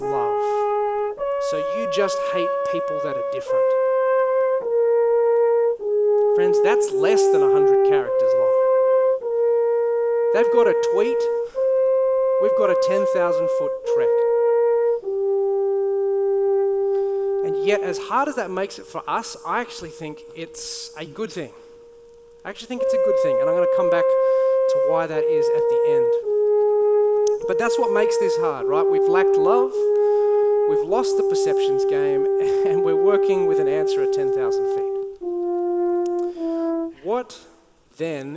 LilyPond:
\new Staff \with { instrumentName = "horn" } { \time 4/4 \tempo 4 = 52 gis'4 cis''2 c''4 | ais'4 gis'4 g'4 c''4 | ais'2 c''2 | ais'4 g'2~ g'8. ais'16~ |
ais'2.~ ais'8. c''16~ | c''4.~ c''16 ais'4 gis'4 ais'16~ | ais'8. g'4 gis'4 g'4~ g'16~ | g'2~ g'8 f'4 e'8 | }